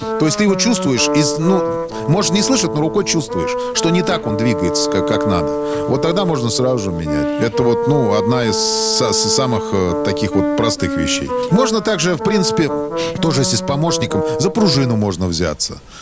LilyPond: \new Staff \with { instrumentName = "bassoon" } { \time 4/4 \tempo 4 = 128 a8 gis8 fis4 d4 e4 | a,2. b4 | a4 d2.~ | d2. d'4 |
ais2 a2~ | a4 d4 d'4 cis'4 | b8 a8 gis4 a4 d8 e8 | fis4. e8 dis4 e4 | }